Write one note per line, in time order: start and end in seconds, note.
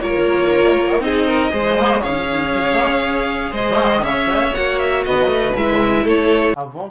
0.00 1.00 A#3
0.00 1.00 F4
0.00 1.03 A#4
0.00 1.01 C#5
1.00 1.50 C4
1.00 1.50 D#4
1.00 1.26 G#4
1.00 2.02 D#5
1.26 1.51 A#4
1.50 2.03 G#3
1.50 4.52 G#4
1.50 2.02 C5
2.02 3.51 C#4
2.02 3.51 C#5
2.02 3.54 F5
3.51 4.02 G#3
3.51 4.02 C5
3.51 4.04 D#5
4.02 4.52 C#4
4.02 5.04 C#5
4.02 4.54 E5
4.53 5.06 A#3
4.53 5.54 F#4
4.53 4.78 F#5
4.78 5.04 E5
5.04 5.27 B3
5.04 6.04 B4
5.04 5.55 D#5
5.27 5.52 A3
5.56 6.05 G#3
5.56 6.54 E4
5.56 6.07 E5
6.04 6.54 A3
6.04 6.54 A4
6.04 6.54 C#5